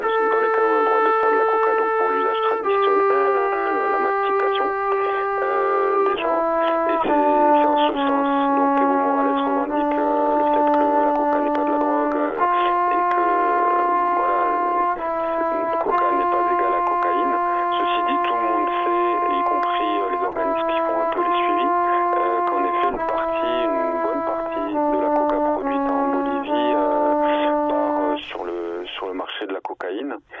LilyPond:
\new Staff \with { instrumentName = "trombone" } { \time 4/4 \tempo 4 = 68 a'2. g'4~ | g'2. e'4 | d'4 cis'2 d'4~ | d'2 f'2~ |
f'4 e'4 f'2~ | f'2. e'4 | f'2 e'2 | d'4 cis'4 d'2 | }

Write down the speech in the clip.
dans lesquelles on a le droit de faire de la coca, donc pour l'usage traditionnel, hein, la mastication. Euh, des gens. Et c'est en ce sens donc Evo Morales revendique euh, le fait que la coca n'est pas de la drogue euh, et que voilà coca n'est pas égal à cocaïne. Ceci dit, tout le monde sait, y compris euh, les organismes qui font un peu les suivis, euh, qu'en effet une partie, une bonne partie de la coca produite en Bolivie euh, part euh, sur le sur le marché de la cocaïne